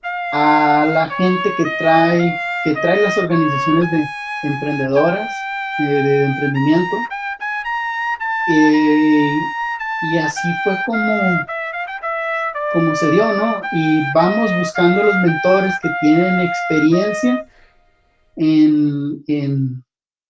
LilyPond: \new Staff \with { instrumentName = "trumpet" } { \time 4/4 \tempo 4 = 110 f''2 cis''4 dis''4 | f''4 dis''4 cis''4 gis''4~ | gis''4 g''2. | ais''4 g''8 gis''8 ais''4 a''4 |
ais''2 a''4 g''4 | f''4 e''8 f''16 g''16 e''4 d''4~ | d''4 g''4 dis''4 f''4 | g''4 f''2 dis''4 | }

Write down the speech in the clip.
a la gente que trae, que trae las organizaciones de emprendedoras, eh, de emprendimiento, eh, y así fue como, como se dio, ¿no? Y vamos buscando los mentores que tienen experiencia en, en,